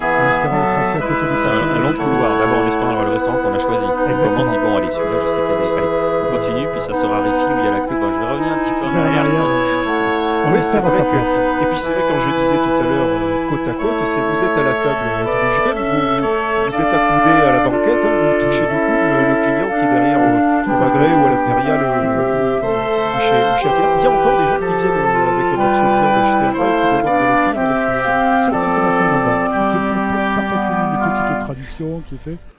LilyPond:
<<
  \new Staff \with { instrumentName = "flute" } { \time 4/4 \tempo 4 = 61 e''2 fis''2~ | fis''8 e''2~ e''8 fis''4 | gis''2 fis''2 | gis''2 e''2~ |
e''4 f''4 d''4 e''4 | f''4 g''4 e''4. f''8 | g''4 a''4 g''4 f''4 | e''8 f''8 d''2. | }
  \new Staff \with { instrumentName = "oboe" } { \time 4/4 gis'8 a'8 b'4 cis''4 b'4~ | b'1~ | b'4 cis''2 b'4~ | b'2 cis''4. d''8 |
e''8 cis''8 d''4 a'2~ | a'4 g'2 c''4~ | c''8 b'8 a'4 b'4 c''8 d''8 | g'4 a'4 g'4. f'8 | }
  \new Staff \with { instrumentName = "clarinet" } { \time 4/4 b4 e'2. | dis'4 gis'2 dis'4 | e'2. dis'4 | e'2. a'4~ |
a'2 f'4 e'4 | d'2 c'8 g'8 a'4 | g'4. f'4 e'4 d'8 | c'2. b4 | }
  \new Staff \with { instrumentName = "bassoon" } { \time 4/4 e8 fis8 gis4 a4 b4~ | b4 e2 b4 | e'8 dis'8 cis'8 b8 a4 b4 | e2 a4. b8 |
cis'8 a8 d'2 cis'4 | d'4 b4 c'4 a4 | e4 f4 g4 a8 b8 | c'4 f4 g2 | }
>>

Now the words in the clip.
en espérant d'être assis à côté de C'est un, quelqu'un. un long couloir. D'abord en espérant avoir le restaurant qu'on a choisi. On commence, dit bon, allez, celui-là, je sais qu'il y a des. Allez, on Voilà. continue, puis ça se raréfie où il y a la queue. Ben, je vais revenir un petit peu en Vers en arrière. arrière, voilà, voilà. On Oui, espère à sa que- place. Et puis c'est vrai, quand je disais tout à l'heure euh, côte à côte, c'est vous êtes à la table euh, du Louche Bem, vous, vous, vous êtes accoudé à la banquette, hein, vous touchez Voilà. du coude le, le client qui est derrière au, Tout Magret ou à l'Impérial chez, ou chez Attila. Il y a encore des gens qui viennent euh, avec un morceau de viande acheté en bas et qui demandent de le cuire avec. euh, Certains commerçants d'en bas, c'est pour per- perpétuer une petite tradition qui est faite,